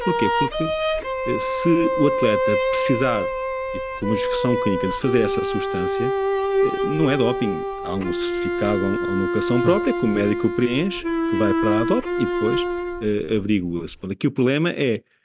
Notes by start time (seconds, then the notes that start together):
0.00 A#4
0.50 D#5
1.02 C5
4.02 B4
5.01 G4
8.02 F4
11.02 E4
12.04 F4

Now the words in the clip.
Porquê? Porque se o atleta precisar, e com uma justificação clínica, de fazer essa substância, não é doping. Há um certificado, há uma locação própria que o médico preenche, que vai para a DOP e depois averigua-se. Aqui o problema é,